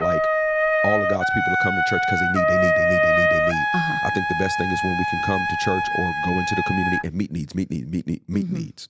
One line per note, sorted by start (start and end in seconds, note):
0.00 1.18 D#5
1.19 2.35 F#5
2.35 3.50 D#5
3.50 7.02 G#5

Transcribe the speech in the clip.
like all of God's people to come to church because they need, they need, they need, they need, they need. I think the best thing is when we can come to church or go into the community and meet needs, meet needs, meet, need, meet needs.